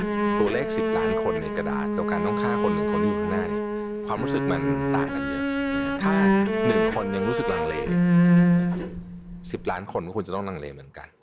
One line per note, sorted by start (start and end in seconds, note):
0.00 0.46 G#3
0.49 1.41 A3
1.41 4.16 G#3
4.16 5.07 C#3
5.07 6.00 C#4
6.00 6.46 G3
6.46 6.92 A3
6.94 7.86 A#3
7.87 8.79 F3